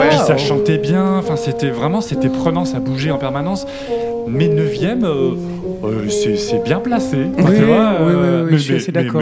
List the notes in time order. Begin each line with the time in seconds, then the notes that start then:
0.00 A#3
0.39 G#3
1.23 A#3
2.13 C4
3.05 C#4
3.87 A#3
4.32 G#3
4.77 F#3
5.18 F3
5.62 F#3
6.06 G#3
6.47 A#3
6.92 C4
7.32 C#4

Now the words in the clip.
là. Puis ça Oh. chantait bien, enfin c'était vraiment c'était prenant, ça bougeait en permanence. Mais neuvième, euh, euh, c'est bien placé. Enfin, Oui, tu vois, oui, oui, euh, oui, mais- je suis mais- assez mais- d'accord.